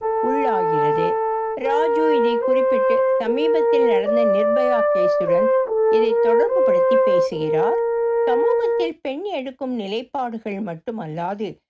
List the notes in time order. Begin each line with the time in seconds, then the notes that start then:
0.01 A4
1.61 A#4
2.41 C5
3.24 A#4
4.05 D5
5.26 C5
5.68 A4
6.08 A#4
6.48 C5
7.32 A#4